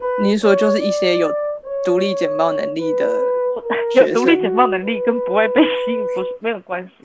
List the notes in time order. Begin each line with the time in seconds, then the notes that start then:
0.00 B4
0.41 C#5
0.79 D5
1.63 C#5
2.78 B4
3.61 A#4
4.00 F#4
4.82 B4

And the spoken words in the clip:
你是说就是一些有独立简报能力的？有独立简报能力跟不会被吸引不是没有关系。